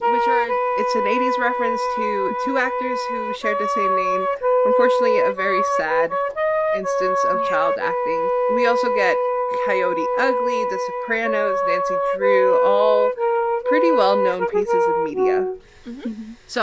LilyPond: \new Staff \with { instrumentName = "saxophone" } { \time 4/4 \tempo 4 = 123 ais'4 b'2.~ | b'2. cis''4~ | cis''4 b'2 cis''4 | b'8 cis''8 dis''4 cis''2 |
b'1~ | b'2. cis''4~ | cis''4 b'2 ais'4 | b'4. ais'16 gis'16 ais'4 fis'4 | }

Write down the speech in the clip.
which are it's an '80s reference to two actors who shared the same name. Unfortunately, a very sad instance of Yeah. child acting. We also get Coyote Ugly, The Sopranos, Nancy Drew, all pretty well known pieces of media. Mhm. So